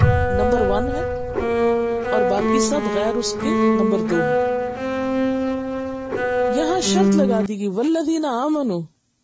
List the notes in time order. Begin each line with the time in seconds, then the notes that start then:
0.00 B3
1.39 A#3
2.03 B3
2.39 A3
2.72 G#3
3.41 A3
4.11 B3
4.75 C4
6.15 B3
6.82 G3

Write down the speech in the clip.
نمبر ون ہے اور باقی سب غیر اس کے نمبر دو ہیں۔ یہاں شرط لگا دی گئی ولدین آمن